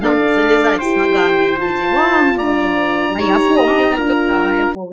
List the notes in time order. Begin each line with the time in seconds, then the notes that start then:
0.00 D4 A4 D5 F5
0.77 E4 G4 C5 G5
1.56 F4 A5
2.37 D4 D5 A#5
3.16 D#4 G4 C#5
3.56 D#5
3.96 D4 F4 A#4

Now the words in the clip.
там, залезать с ногами на диван. Э, а я помню это, да, я помню.